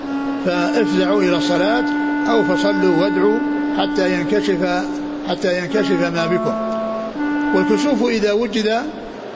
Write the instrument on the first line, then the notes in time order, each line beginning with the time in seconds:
clarinet
0.00 C#4
0.48 D4
5.66 C#4
6.12 A3
7.13 D4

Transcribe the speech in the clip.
فافزعوا إلى الصلاة أو فصلوا وادعوا حتى ينكشف حتى ينكشف ما بكم. والكسوف إذا وجد